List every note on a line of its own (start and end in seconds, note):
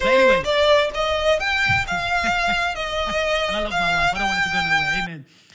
0.00 0.43 C5
0.44 0.90 D5
0.94 1.39 D#5
1.39 1.85 G5
1.87 2.75 F5
2.75 3.67 D#5
3.70 4.15 F5
4.15 5.07 G5